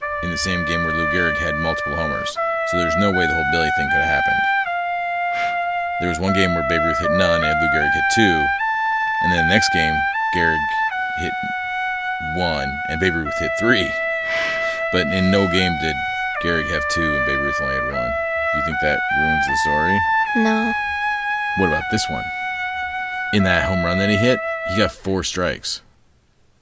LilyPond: \new Staff \with { instrumentName = "trumpet" } { \time 4/4 \tempo 4 = 77 d''2. e''4 | fis''4 g''4 f''2 | e''4 d''8 f''8 g''4 a''4 | g''4 a''4 fis''2~ |
fis''4 e''2. | fis''4 d''2 e''4 | fis''8 g''8 a''4 gis''2 | fis''2 e''2 | }